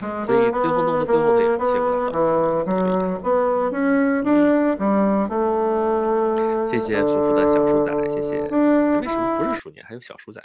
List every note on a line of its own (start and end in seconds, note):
0.01 0.27 G#3
0.27 0.52 A#3
0.52 1.05 B3
1.07 1.58 A#3
1.58 2.11 B3
2.11 2.65 E3
2.65 3.18 F#3
3.23 3.71 B3
3.71 4.23 C#4
4.23 4.76 D4
4.78 5.28 G3
5.28 6.88 A3
6.91 8.49 D3
8.49 9.02 D4
9.05 9.58 E4